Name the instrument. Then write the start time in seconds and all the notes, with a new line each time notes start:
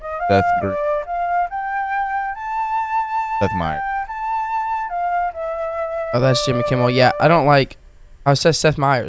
flute
0.00 D#5
0.19 F5
0.61 D5
1.06 F5
1.49 G5
2.34 A5
3.63 G5
4.07 A5
4.89 F5
5.33 E5
6.18 D5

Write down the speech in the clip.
Seth Green, Seth Meyers. Oh, that's Jimmy Kimmel. Yeah, I don't like. I said Seth Meyers.